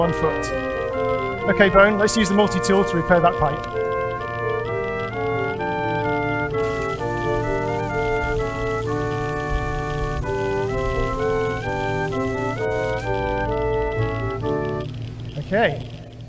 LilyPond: <<
  \new Staff \with { instrumentName = "trumpet" } { \time 4/4 \tempo 4 = 129 dis''2 f''4. dis''8 | d''1 | c''4 d''4 e''4 f''4 | g''4 f''4 e''4 d''4 |
e''8 f''16 g''16 f''4 e''4 d''4~ | d''2 b'4 e''4 | fis''4 g''4 e''4 fis''4 | g''4 e''2 d''4 | }
  \new Staff \with { instrumentName = "horn" } { \time 4/4 ais'4 c''2 ais'8 a'8 | ais'1 | c''4 ais'2 a'4~ | a'2~ a'8 g'8 f'4 |
ais'4 a'2.~ | a'2 g'2 | a'4 g'2 c''4 | b'4 a'4. g'8 fis'4 | }
  \new Staff \with { instrumentName = "trombone" } { \time 4/4 g'2 c'4 f'4~ | f'1~ | f'2 g'4 cis'4 | d'2 cis'4 d'4~ |
d'2 cis'4 fis'4~ | fis'2 d'4 c'4~ | c'4 d'4 c'8 d'8 dis'4 | d'2 cis'4 a4 | }
  \new Staff \with { instrumentName = "tuba" } { \time 4/4 dis'8 d'8 c'8 ais8 a8 g8 f4 | ais1 | a4 ais8 a8 g4 a8 g8 | f8 e8 d4 a4 ais8 a8 |
g4 a2 d4~ | d2 g4 c'8 ais8 | a4 b4 c'4 a4 | g4 a4 a,4 d4 | }
>>